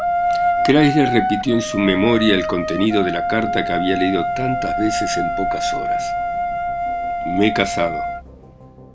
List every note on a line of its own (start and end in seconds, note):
0.00 0.71 F5
0.72 1.44 F#5
1.45 2.88 D#5
2.89 8.22 F5